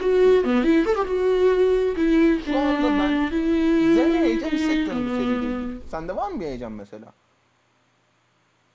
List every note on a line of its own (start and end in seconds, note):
0.00 0.44 F#4
0.44 0.64 B3
0.64 0.85 E4
0.85 0.95 A4
0.95 1.05 G4
1.05 1.95 F#4
1.96 2.40 E4
2.46 3.31 D4
3.31 4.43 E4
4.44 4.89 D#4
4.91 5.80 B3